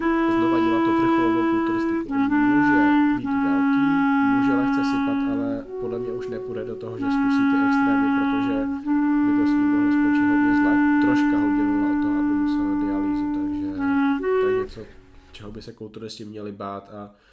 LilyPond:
\new Staff \with { instrumentName = "clarinet" } { \time 4/4 \tempo 4 = 131 e'1~ | e'8 cis'8 d'2 cis'4~ | cis'1~ | cis'16 fis'2. cis'8.~ |
cis'2.~ cis'16 d'8.~ | d'1~ | d'1~ | d'2 cis'4 fis'4 | }